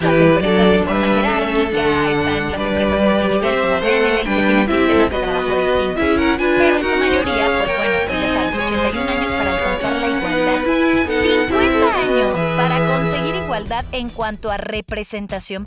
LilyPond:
<<
  \new Staff \with { instrumentName = "violin" } { \time 4/4 \tempo 4 = 141 b'4 d''4 e''2 | fis''2 d''2 | e''4 fis''4 g''4 e''4 | dis''2 e''8 fis''8 gis''4 |
fis''4 f''4 g''4 gis''4~ | gis''4 f''2 fis''4~ | fis''4 gis''4 fis''4 e''4 | dis''4 e''2. | }
  \new Staff \with { instrumentName = "violin" } { \time 4/4 g'4 a'4 b'4 a'4~ | a'2 b'2 | c''2 b'4 g'8 a'8 | b'2 gis'8 ais'8 b'4 |
ais'8 c''8 cis''2 dis''4 | c''16 cis''16 c''8 cis''2. | b'2 a'4 g'8 a'8 | b'1 | }
  \new Staff \with { instrumentName = "viola" } { \time 4/4 e'4 d'2 cis'4 | d'2. g'4~ | g'4 a'4 d'4 e'4 | fis'2 e'4 f'4 |
fis'4 gis'4 ais'4 dis'4 | gis'2. cis'4 | dis'4 e'4 dis'4 e'4 | fis'4 gis'2. | }
  \new Staff \with { instrumentName = "cello" } { \time 4/4 e4 fis4 g4 a4 | d2 g2 | c'4 a4 g4 c'4 | b2 cis'4 d'4 |
dis'4 cis'4 ais4 c'4 | gis4 cis'4. b8 ais4 | b4 e'4 b4 c'4 | b4 e2. | }
>>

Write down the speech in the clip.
las empresas de forma jerárquica, están las empresas multinivel como Benelete que tienen sistemas de trabajo distintos. Pero en su mayoría, pues bueno, pues ya sabes, 81 años para alcanzar la igualdad. 50 años para conseguir igualdad en cuanto a representación